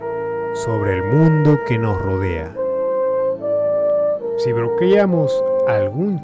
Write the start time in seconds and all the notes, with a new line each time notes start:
0.00 A#4
2.55 C5
3.40 D5
4.20 A#4
5.08 C5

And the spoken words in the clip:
sobre el mundo que nos rodea. Si bloqueamos algún